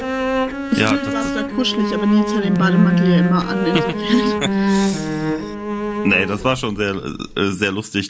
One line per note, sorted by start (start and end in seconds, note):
0.00 0.49 C4
0.51 1.49 C#4
1.50 2.42 G#3
2.42 3.41 F3
3.43 3.92 A#3
3.92 4.41 G#3
4.44 4.92 G3
4.92 5.39 D#3
5.39 6.38 G#3